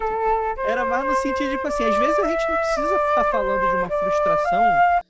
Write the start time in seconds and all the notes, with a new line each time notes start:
0.00 A4
0.56 C5
1.67 D5
2.21 E5
2.76 D5
3.31 C5
3.89 D5
4.44 F5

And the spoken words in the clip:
Tipo, era mais no sentido, tipo assim, às vezes a gente não precisa estar falando de uma frustração